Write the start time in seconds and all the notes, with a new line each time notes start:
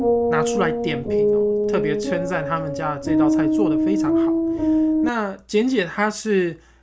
0.00 A#3
1.06 G#3
2.03 C#4
3.06 D#4
4.06 E4
4.58 D#4